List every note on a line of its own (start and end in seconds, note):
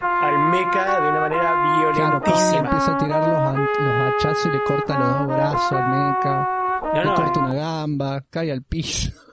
0.01 0.86 F4
0.86 1.31 F#4
1.33 2.21 F4
2.22 2.65 D#4
2.65 3.09 C#4
3.09 3.53 D#4
3.54 4.86 G#4
4.87 5.28 C#4
5.28 5.50 D#4
5.52 5.72 F4
5.72 6.82 F#4
6.83 7.05 D#4
7.05 7.49 F4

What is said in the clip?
al mecha de una manera Claro, Kong le violentísima. empieza a tirar los, los hachazos y le corta los dos brazos al mecha. No, no, corta eh, una gamba, cae al piso.